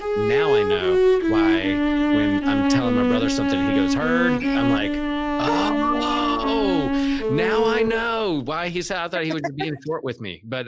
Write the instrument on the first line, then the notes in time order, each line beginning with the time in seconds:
viola
0.00 G#4
0.80 F#4
1.21 E4
1.62 D4
2.41 C#4
2.81 B3
3.19 C#4
4.01 B3
4.41 C#4
4.80 D4
6.41 C#4
7.20 A3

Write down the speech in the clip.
now I know why when I'm telling my brother something, he goes, heard. I'm like, Oh, now I know why he said I thought he was being short with me, but